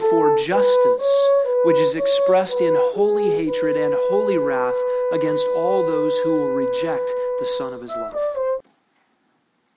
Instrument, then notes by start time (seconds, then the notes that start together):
horn
0.00 A4
0.51 B4
0.98 C#5
1.44 B4
1.96 C#5
2.48 B4
2.93 G#4
3.46 B4
7.88 E5
8.13 D5
8.35 C5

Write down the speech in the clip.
for justice which is expressed in holy hatred and holy wrath against all those who will reject the Son of His love.